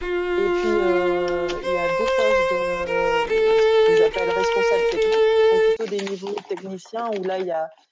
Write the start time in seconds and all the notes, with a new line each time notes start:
0.01 F4
1.62 C5
2.86 A#4
3.28 A4
4.12 A#4
4.94 A4